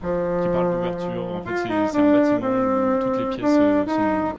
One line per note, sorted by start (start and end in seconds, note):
0.02 1.45 F3
1.45 1.68 F4
1.68 1.92 D#4
1.92 2.40 D4
2.40 3.37 C4
3.41 3.86 D4
3.86 4.34 D#4